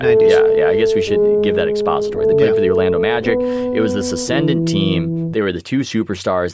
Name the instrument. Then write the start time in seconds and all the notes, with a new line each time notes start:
tuba
0.01 A3
1.06 G#3
2.14 A3
3.24 B3
4.28 E3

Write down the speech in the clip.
yeah, 90s. Yeah, yeah. I guess we should give that expository. They played Yeah. for the Orlando Magic. It was this ascendant team. They were the two superstars.